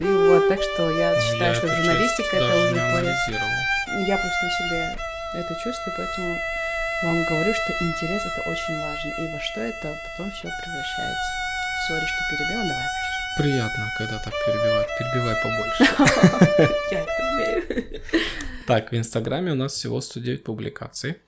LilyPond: \new Staff \with { instrumentName = "violin" } { \time 4/4 \tempo 4 = 109 g'4 d''2 e''4 | d''4 e''8 f''8 g''4 f''4~ | f''4 e''2.~ | e''1~ |
e''2. fis''4~ | fis''1~ | fis''2 d''4 e''4~ | e''4 d''2 e''4 | }